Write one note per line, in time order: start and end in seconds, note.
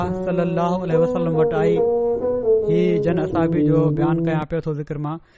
0.01 0.89 F#3
0.89 1.33 B3
1.33 1.53 A#3
1.53 1.75 G#3
1.75 2.19 A#3
2.21 2.43 B3
2.43 2.61 A3
2.61 3.06 G#3
3.07 3.29 F#3
3.32 3.53 E3
3.53 3.95 D3
3.95 4.39 E3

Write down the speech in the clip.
सलाहु उलह वसलम वटि आई ही जन असाभी जो बयानु कयां पियो थो ज़िकर मां